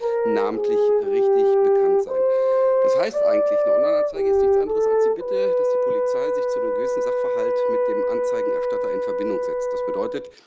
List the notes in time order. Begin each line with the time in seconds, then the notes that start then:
0.00 A#4
0.53 G#4
1.02 G4
2.07 C5
3.12 D5
4.14 G4
4.66 A4
5.19 B4